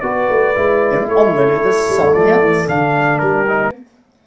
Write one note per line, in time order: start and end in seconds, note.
0.00 0.28 B3
0.00 0.55 F#4
0.00 1.08 B4
0.00 1.06 D5
0.29 0.56 A3
0.55 1.07 G#3
0.55 2.13 E4
1.07 1.87 A3
1.07 3.22 A4
1.07 2.14 C#5
1.89 2.02 G3
2.03 2.15 A3
2.13 2.40 F3
2.13 2.66 A3
2.13 2.67 D5
2.40 2.67 E3
2.66 3.20 D3
2.66 3.46 D4
2.66 3.18 F5
3.18 3.71 G3
3.18 3.71 G4
3.18 3.71 A#4
3.48 3.71 D#4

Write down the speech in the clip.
En annerledes sannhet. a different truth,